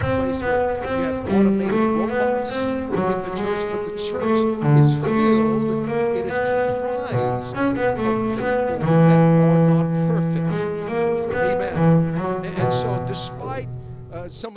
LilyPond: \new Staff \with { instrumentName = "double bass" } { \time 4/4 \tempo 4 = 143 c'4 b4 c'4 g4 | a4 b4 c'4 fis4 | gis2 a4 d4 | a2 ais4 b4~ |
b4 b,4 cis'8 b8 a4 | b4 e2.~ | e4 gis4 ais4 b4 | e4 fis4 b,2 | }